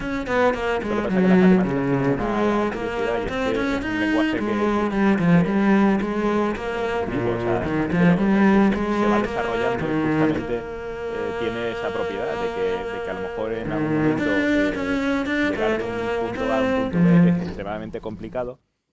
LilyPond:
\new Staff \with { instrumentName = "cello" } { \time 4/4 \tempo 4 = 110 cis'8 b8 ais8 gis8 fis4 cis4 | gis4 ais4 c'8 cis'8 dis'4 | gis4 g8 f8 g4 gis4 | ais4 ais,4 dis8 f8 g4 |
gis4 ais4 dis4 ais4~ | ais1~ | ais4 dis4 d'4 cis'4 | d'8 a8 ais4 c'4 f4 | }